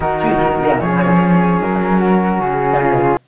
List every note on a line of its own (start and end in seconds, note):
0.00 0.80 D#3
0.00 0.80 D#4
0.00 0.79 F#4
0.00 0.80 A#4
0.80 1.60 F3
0.80 3.17 C#4
0.80 1.99 G#4
0.80 1.60 C#5
1.60 2.40 F#3
1.60 2.40 A#4
1.99 2.79 F#4
2.40 3.17 C#3
2.40 3.17 G#4
2.80 3.17 F4